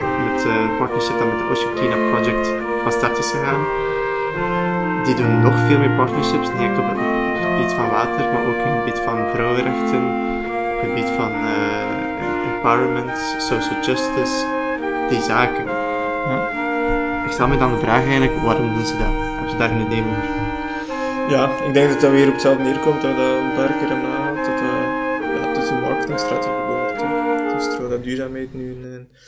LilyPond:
<<
  \new Staff \with { instrumentName = "trumpet" } { \time 4/4 \tempo 4 = 69 c''4 d''4 dis''4 d''4 | c''2 ais'4 c''4 | dis''4 d''4. dis''8 f''4~ | f''2. g''4 |
gis''4 g''4 f''2 | g''1 | gis''2 g''2 | gis''4 g''4 f''2 | }
  \new Staff \with { instrumentName = "saxophone" } { \time 4/4 g'8 a'8 ais'4 c''4 ais'4~ | ais'4 a'4 f'2~ | f'1~ | f'4 ais'2. |
c''4 g'4 c''4 ais'4~ | ais'1 | c''4 ais'2. | c''4 g'4 c''4 ais'8 gis'8 | }
  \new Staff \with { instrumentName = "clarinet" } { \time 4/4 dis'4 f'2. | g'4 f'8 dis'8 d'4 c'8 ais8 | c'8 a8 ais2 c'4 | ais8 c'8 d'8 dis'8 f'8 d'8 dis'4~ |
dis'2. d'4 | dis'1~ | dis'4 f'4 dis'2~ | dis'2. d'4 | }
  \new Staff \with { instrumentName = "double bass" } { \time 4/4 c'4 ais4 a4 ais4 | dis4 f4 ais,4 a8 g8 | a8 f8 ais2 a4 | ais4. c'8 d'8 ais8 dis'8 d'8 |
c'4 ais4 gis4 ais4 | dis2. d'4 | c'4 d'4 dis'4 d'4 | c'4 ais4 gis4 ais4 | }
>>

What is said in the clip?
Met het partnership dat met de Ocean Cleanup Project van start is gegaan. Die doen nog veel meer partnerships. Niet enkel op, op, op het gebied van water, maar ook op het gebied van vrouwenrechten. Op het gebied van eh, em- empowerment, social justice. Die zaken. Ja. Ik stel me dan de vraag eigenlijk, waarom doen ze dat? Heb je daar een idee over? ja, ik denk dat dat weer op hetzelfde neerkomt dat we dat een paar keer hebben aangehaald. Dat dat, ja, het is een marketingstrategie behoort. Hè. Dus terwijl dat duurzaamheid nu een, een,